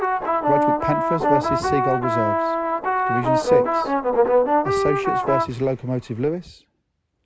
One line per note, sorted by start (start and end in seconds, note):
0.00 0.20 F#4
0.25 0.42 E4
0.42 0.79 D4
0.79 1.20 E4
1.22 1.43 D4
1.43 1.63 E4
1.63 2.02 F#4
2.02 2.83 E4
2.84 3.24 F#4
3.24 3.44 D#4
3.44 3.64 B3
3.64 3.85 E4
3.85 4.02 C#4
4.02 4.13 B3
4.15 4.25 A#3
4.26 4.45 B3
4.45 4.65 D4
4.65 5.04 G4
5.04 5.24 F#4
5.27 5.47 E4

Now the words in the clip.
Rudwick Panthers versus Seagull Reserves. Division 6, Associates versus Locomotive Lewes,